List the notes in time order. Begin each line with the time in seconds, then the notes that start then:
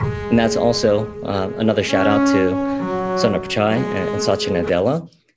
0.01 G#3
1.87 C#4
2.80 F#3
3.75 G#3